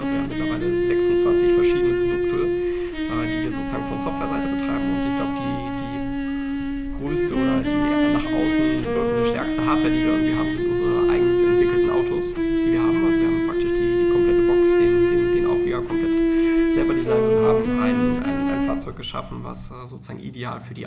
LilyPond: \new Staff \with { instrumentName = "viola" } { \time 4/4 \tempo 4 = 102 cis'8 dis'8 f'2.~ | f'4 dis'4 cis'2~ | cis'1 | f'8 c'8 d'4 dis'4 ais4 |
dis'2 f'2~ | f'4 e'2 f'4~ | f'2. e'4~ | e'4 a4 b4 cis'4 | }